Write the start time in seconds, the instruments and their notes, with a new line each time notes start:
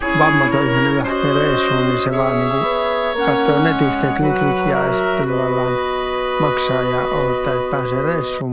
0.00 bassoon C#4, clarinet E4, oboe G#4, flute C#5
0.50 oboe A#4
1.03 clarinet F#4, oboe C5, flute D#5
2.10 clarinet G#4, oboe C#5, flute E5
2.61 bassoon B3
3.13 bassoon A#3, clarinet C#4, flute F#5
3.68 bassoon G#3
4.20 bassoon F#3, clarinet F#4, oboe B4
4.73 oboe A#4, flute E5
5.25 bassoon B3, oboe B4, flute D#5